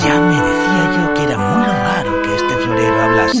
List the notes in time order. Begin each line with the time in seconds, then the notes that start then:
0.00 D3 D4 F#4 A4
0.34 E3
0.67 F#3
1.02 D3
1.34 G3 B3 D4 B4
1.67 G4
2.02 G#3 E4 B4
2.35 F4
2.53 E4
2.69 A3 A4 C5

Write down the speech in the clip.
Ya me decía yo que era muy raro que este florero hablase.